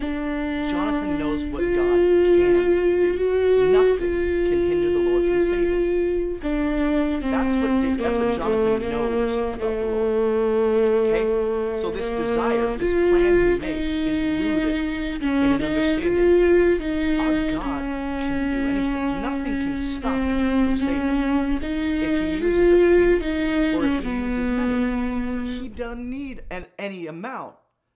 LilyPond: \new Staff \with { instrumentName = "viola" } { \time 4/4 \tempo 4 = 75 d'2 f'2 | fis'4 f'2. | d'4 c'4 ais8 a8 ais4 | a2. ais4 |
f'4 dis'2 cis'8 dis'8 | f'4 dis'4 cis'2~ | cis'4 c'4 cis'4 dis'4 | f'4 dis'8. cis'16 b2 | }